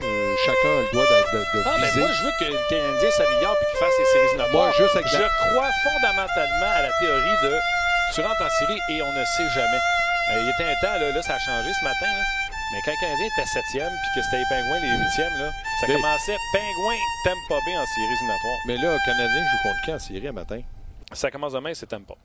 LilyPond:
\new Staff \with { instrumentName = "violin" } { \time 4/4 \tempo 4 = 96 c''4. d''8 e''2 | d''2 c''4 d''4 | e''4 g''4 f''4 e''4 | f''4 e''4 f''2~ |
f''2 g''2 | a''2 g''2~ | g''4 a''4 ais''2 | a''2 g''2 | }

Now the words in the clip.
Euh, chacun a le droit de, de- de Ah, mais moi, je veux que le Canadien s'améliore et qu'il fasse les séries éliminatoires. Moi, juste avec Je la- crois fondamentalement à la théorie de tu rentres en série et on ne sait jamais. Euh, il y était un temps, là, là, ça a changé ce matin, là. mais quand le Canadien était septième puis que c'était les Pingouins les huitièmes, là, ça Mais- commençait Pingouins, Tampa Bay en séries éliminatoires. Mais là, le Canadien joue contre qui en série un matin? Ça commence demain, c'est Tampa.